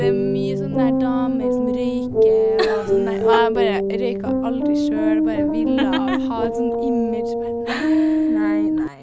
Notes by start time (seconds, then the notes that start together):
0.00 G3
0.73 C4
1.40 B3
2.14 A3
2.87 G3
3.20 A3
3.54 G3
4.25 C4
4.60 D4
4.95 D#4
5.35 D4
5.48 D#4
5.64 C4
6.38 A#3
7.79 D#4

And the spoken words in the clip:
det er mye sånne der damer som røyker og sånn der. Og jeg bare røyka aldri sjøl. Bare ville ha et sånn image. Bare, nei, nei, nei.